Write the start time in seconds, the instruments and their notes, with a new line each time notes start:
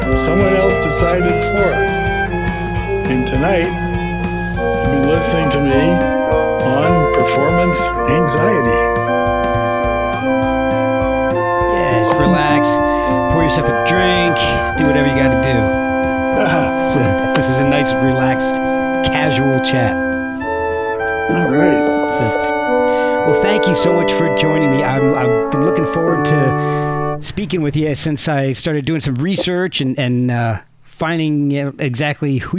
0.00 tuba C4, trombone G4, horn C5, trumpet E5
0.60 tuba A#3
1.15 tuba G#3, trombone F4, trumpet F5
1.71 tuba G3, trumpet G5
2.28 tuba F3, trumpet G#5
2.85 tuba G3
3.44 tuba F3
4.55 tuba A#3, horn C#5, trumpet G5
5.68 tuba C4, trombone D#4, horn C5
6.27 tuba A#3
6.80 tuba A3, trombone F4, trumpet F5
7.95 tuba A#3, horn A#4, trumpet D5
9.03 tuba B3, horn D5, trumpet G5
10.20 tuba C4, trombone E4, horn C5
11.31 tuba F4, trombone F4, trumpet A5
11.90 tuba E4
12.44 tuba D4, horn D5
13.06 tuba C4
13.60 tuba A#3, trumpet G5
14.75 tuba C4, trombone E4, horn C5
20.40 tuba C#4, horn A4, trumpet A5
20.98 trumpet G5
21.52 tuba D4, trombone D4, trumpet F#5
22.09 tuba C#4
22.66 tuba B3, horn B4
23.23 tuba A3
23.77 tuba G3, trumpet E5
24.94 tuba A3, trombone C#4, horn A4
25.51 trumpet D5
26.06 tuba D3, trombone F#4